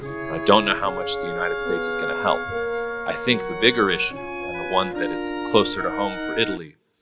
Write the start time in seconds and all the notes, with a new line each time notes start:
0.00 C#3 E4 G#4 C#5
0.82 C#4 G#4 C#5 F5
1.64 B3
2.48 A#3 A#4
3.27 F#3 F#5
4.10 C#4 F4 G#5
4.52 B4
4.92 D4 A#4 A#5
5.76 D#4 F#5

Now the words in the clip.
And I don't know how much the United States is going to help. I think the bigger issue, and the one that is closer to home for Italy